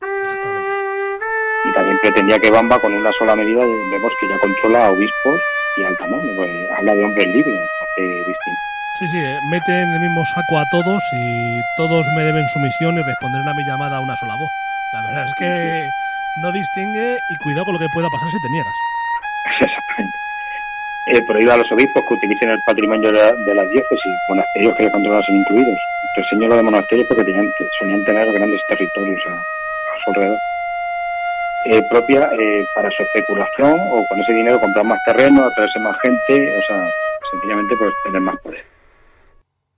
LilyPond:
\new Staff \with { instrumentName = "trumpet" } { \time 4/4 \tempo 4 = 50 g'4 a'4 b'4 c''4 | d''4 dis''2 gis''4 | g''4 f''2 g''4~ | g''2~ g''8 gis''8 ais''4 |
gis''2. dis''4 | f''2 dis''2~ | dis''4 f''2 dis''4 | f''4 fis''4 dis''4 cis''4 | }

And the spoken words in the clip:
Exactamente y también pretendía que Bamba con una sola medida vemos que ya controla a obispos y alta ¿no? Pues, habla de hombres libres, hace distinto. Sí, sí, eh, mete en el mismo saco a todos y todos me deben sumisión y responderán a mi llamada a una sola voz. La verdad es que no distingue y cuidado con lo que pueda pasar si te niegas. Eh, prohíbe a los obispos que utilicen el patrimonio de la, de la diócesis, monasterios que controlan son incluidos. Reseño lo de monasterios porque tenían, solían tener grandes territorios a su alrededor. Eh, propia eh, para su especulación o con ese dinero comprar más terreno, atraerse más gente, o sea, sencillamente pues tener más poder.